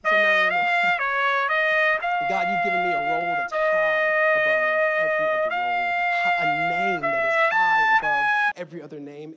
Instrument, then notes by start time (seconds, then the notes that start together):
trumpet
0.04 D#5
0.50 F5
0.98 C#5
1.48 D#5
2.01 F5
3.51 D#5
5.50 F5
7.02 E5
7.50 A5
8.01 G#5